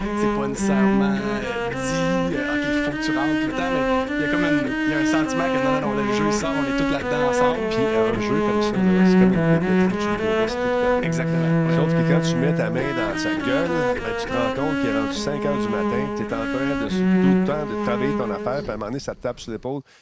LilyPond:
\new Staff \with { instrumentName = "cello" } { \time 4/4 \tempo 4 = 103 gis4 g4 gis8 ais8 c'4 | d'4 dis'4 c'4 d'4 | dis'4 c'4 gis4 cis'4 | b4 a4 gis4 fis4 |
e8 fis8 gis8 a8 b4 e4~ | e2 e'8 dis'8 cis'8 b8 | ais8 c'8 cis'4 gis2 | cis'4 fis4 gis2 | }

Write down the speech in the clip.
c'est pas nécessairement dit, OK, il faut que tu rentres tout le temps, mais il y a comme une- il y a un sentiment que non, non, non, là, le jeu, il sort, on est tous là-dedans ensemble. Puis un jeu comme ça, là, c'est comme une bébête, faut que tu le nourrisses tout le temps. Exactement. ouais. Sauf que quand tu mets ta main dans sa gueule, ben, tu te rends compte qu'il est rendu 5 heures du matin, tu es en train de tout le temps de travailler ton affaire, puis à un moment donné, ça te tape sur l'épaule.